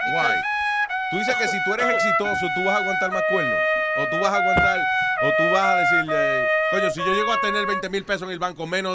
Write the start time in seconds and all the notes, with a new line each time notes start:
0.00 F#5
0.43 G#5
0.89 F#5
1.78 E5
2.23 F#5
3.10 D#5
4.33 F5
4.74 F#5
5.17 D#5
5.61 F5
6.07 D#5
6.98 C#5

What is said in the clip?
Why? Tú dices que si tú eres exitoso, tú vas a aguantar más cuernos. O tú vas a aguantar, o tú vas a decir, eh, coño, si yo llego a tener 20 mil pesos en el banco, menos